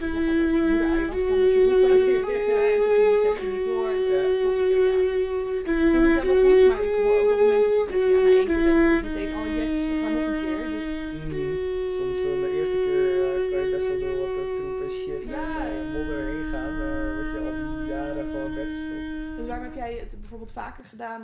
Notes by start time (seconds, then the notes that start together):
0.00 E4
1.12 F#4
2.23 G#4
3.38 F#4
5.66 E4
6.23 F#4
6.74 G#4
7.89 F#4
8.47 E4
9.03 D#4
11.31 F#4
15.26 D#4